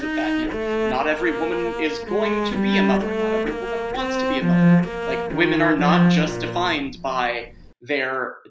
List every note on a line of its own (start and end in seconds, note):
0.00 0.46 D#4
0.52 0.95 A3
0.95 2.06 A#3
2.06 2.53 G#3
2.54 3.00 G3
3.00 3.47 A3
3.48 3.95 A#3
3.95 4.41 C4
4.41 4.84 F3
4.84 5.30 A#3
5.32 5.77 D#3
5.77 6.23 F3
6.26 6.73 A#2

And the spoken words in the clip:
with that you know? Not every woman is going to be a mother. Not every woman wants to be a mother. Like women are not just defined by their